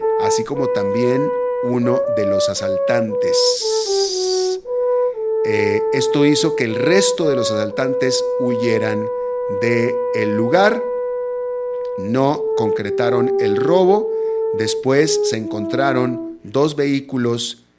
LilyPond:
\new Staff \with { instrumentName = "horn" } { \time 4/4 \tempo 4 = 117 a'4 b'2~ b'8 cis''8 | d''4 cis''4 b'4 a'8 g'8 | fis'4 b'4 a'2~ | a'4 b'4 cis''4 b'4~ |
b'1~ | b'1 | a'4 g'2 a'4~ | a'4 gis'4 e'2 | }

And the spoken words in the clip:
así como también uno de los asaltantes. Eh, esto hizo que el resto de los asaltantes huyeran del el lugar, no concretaron el robo, después se encontraron dos vehículos